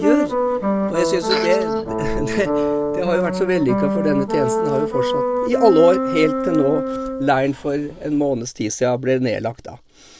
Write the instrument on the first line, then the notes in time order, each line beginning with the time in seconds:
bassoon
0.00 D4
0.28 B3
0.61 G3
0.92 E3
1.20 A3
1.85 A2
2.43 D3
3.03 F#3
3.67 G3
4.27 A3
4.90 B3
5.50 C4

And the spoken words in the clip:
gjør. Og jeg syns jo det, det, det, har jo vært så vellykka, for denne tjenesten har jo fortsatt i alle år, helt til nå leiren for en måneds tid siden ble nedlagt, da.